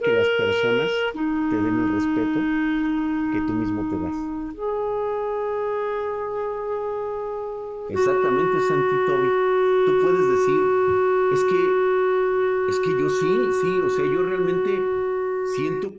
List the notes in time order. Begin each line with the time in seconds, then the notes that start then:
0.00 A#4
1.14 D#4
4.53 G#4
7.92 F#4